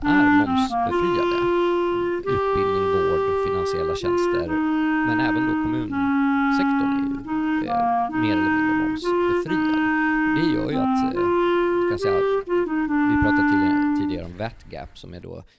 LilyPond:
\new Staff \with { instrumentName = "clarinet" } { \time 4/4 \tempo 4 = 135 d'4 c'8 ais8 f'2~ | f'4 g'2.~ | g'4 f'4 dis'2~ | dis'4~ dis'16 cis'2~ cis'8.~ |
cis'16 dis'4 ais4 dis'4.~ dis'16~ | dis'16 f'4 dis'2~ dis'8. | c'4 f'2 g'4 | f'8 dis'8 d'2. | }